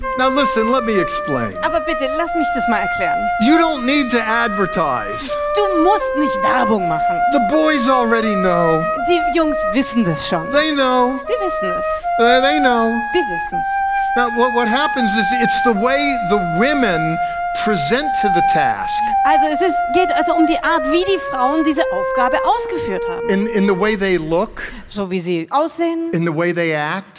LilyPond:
\new Staff \with { instrumentName = "flute" } { \time 4/4 \tempo 4 = 80 c''4 d''4 dis''4 f''4~ | f''4 dis''2 d''4 | c''4 f''4 cis''4 dis''4 | f''8 dis''8 cis''2 dis''4 |
f''8 fis''8 gis''4 g''4 gis''4 | g''4 f''2. | g''4 gis''8 g''8 f''4. dis''8 | cis''4 c''4 ais'2 | }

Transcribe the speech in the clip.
Now, listen, let me explain. Aber bitte, lass mich das mal erklären. You don't need to advertise. Du musst nicht Werbung machen. The boys already know. Die Jungs wissen das schon. They know. Die wissen es. They know. Die wissen es. Now, what, what happens is it's the way the women present to the task, Also es ist, geht also um die Art, wie die Frauen diese Aufgabe ausgeführt haben. in, in the way they look, So wie sie aussehen, in the way they act,